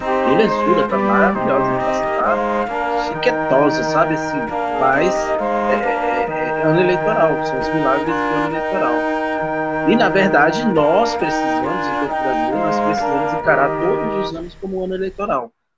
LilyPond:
<<
  \new Staff \with { instrumentName = "flute" } { \time 4/4 \tempo 4 = 134 c''2 d''4 c''4 | dis''4 f''2 g''4~ | g''2 f''4 dis''4 | f''2 g''2~ |
g''2 gis''4 g''4~ | g''1 | f''4 g''4 gis''4 g''4 | f''2 dis''2 | }
  \new Staff \with { instrumentName = "saxophone" } { \time 4/4 g'4 c''4 b'4 g'4~ | g'4 c''4 ais'2~ | ais'2~ ais'8 gis'8 g'4 | c''4 ais'2.~ |
ais'1~ | ais'1~ | ais'1 | c''4 ais'2. | }
  \new Staff \with { instrumentName = "trombone" } { \time 4/4 dis'4. f'8 g'4 dis'4~ | dis'2 d'4 dis'4~ | dis'2 d'4 dis'4~ | dis'4 d'4 dis'2~ |
dis'2 f'4 dis'4~ | dis'1 | d'4 dis'4 f'4 dis'4~ | dis'4 d'4 g'2 | }
  \new Staff \with { instrumentName = "cello" } { \time 4/4 c'4 gis4 g4 c4 | c'8 ais8 gis4 ais4 dis4~ | dis2 ais4 c'8 ais8 | gis4 ais4 dis2~ |
dis4 dis'4 d'4 dis'4~ | dis'4 dis2. | ais4 dis'4 d'4 dis'4 | gis4 ais4 dis2 | }
>>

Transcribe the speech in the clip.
belezura, tá maravilhosa, nossa, tá chiquetosa, sabe assim, mas é, é, é, é ano eleitoral, são os milagres do ano eleitoral. Né? E, na verdade, nós precisamos, enquanto brasileiros, nós precisamos encarar todos os anos como ano eleitoral.